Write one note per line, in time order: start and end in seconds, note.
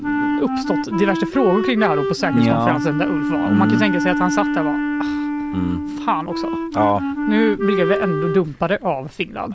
0.00 0.43 D4
0.43 0.63 C4
0.63 0.84 D4
0.89 1.30 E4
1.30 1.74 F#4
1.74 2.17 G4
2.17 2.60 C#4
2.60 6.27 D4
6.27 6.70 E4
6.70 6.92 D4
6.93 7.13 C#4
7.13 7.56 D4
7.57 8.43 G4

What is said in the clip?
uppstått diverse frågor kring det här då på säkerhetskonferensen där Ulf var. Och man kan tänka sig att han satt där och bara, ah, Mm. fan också. Ja, Nu blev vi ändå dumpade av Finland.